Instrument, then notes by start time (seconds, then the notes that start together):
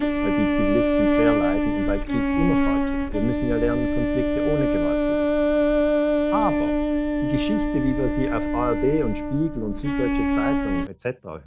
viola
0.00 D4
2.07 C#4
3.12 D4
9.83 C#4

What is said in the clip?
weil die Zivilisten sehr leiden und weil Krieg immer falsch ist. Wir müssen ja lernen, Konflikte ohne Gewalt zu lösen. Aber die Geschichte, wie wir sie auf ARD und Spiegel und Süddeutsche Zeitung etc.